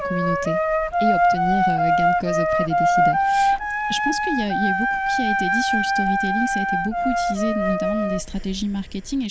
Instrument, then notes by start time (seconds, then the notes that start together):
flute
0.00 C#5
0.44 D#5
0.91 F5
1.35 F#5
1.77 F5
2.22 D#5
2.69 F5
3.12 G5
3.58 G#5
4.48 G5
6.90 F5
7.34 D#5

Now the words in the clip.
communauté et obtenir gain de cause auprès des décideurs? Je pense qu'il y, a eu beaucoup qui a été dit sur le storytelling. Ça a été beaucoup utilisé, notamment dans des stratégies marketing. Et